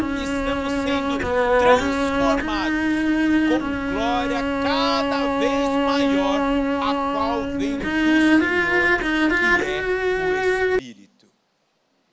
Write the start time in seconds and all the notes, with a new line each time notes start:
0.00 C#4
1.22 B3
1.78 C#4
2.40 D#4
3.60 C#4
7.83 D#4
8.40 F4
9.01 D#4
9.30 F4
9.61 F#4